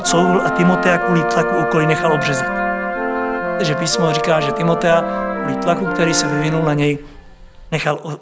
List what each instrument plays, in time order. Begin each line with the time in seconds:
0.00 bassoon A3, clarinet C4, oboe F4, flute F5
0.49 flute D#5
0.98 clarinet A#3, bassoon A#3, flute D5
1.95 bassoon F3, clarinet A3, flute C5
2.45 bassoon G3, clarinet A#3
2.94 bassoon A3, clarinet C4
3.40 bassoon F3, clarinet A3
3.88 bassoon A#3, clarinet A#3, flute D5
4.37 bassoon A3
4.86 bassoon G3, oboe E4, flute C5
5.34 clarinet C4, flute A#4
5.82 bassoon F3, clarinet D4, oboe F4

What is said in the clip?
couvl a Timotea kvůli tlaku okolí nechal obřezat. Víte, že písmo říká, že Timotea kvůli tlaku, který se vyvinul na něj, nechal